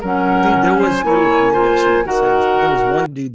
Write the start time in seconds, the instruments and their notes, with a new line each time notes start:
0.00 bassoon F#3, clarinet C#4, oboe A#4, flute F#5
0.78 oboe C5, flute G#5
1.03 bassoon A#3, clarinet E4, oboe C#5
1.52 clarinet F4, oboe C5
2.04 bassoon D#3, clarinet F#4, oboe A#4, flute F#5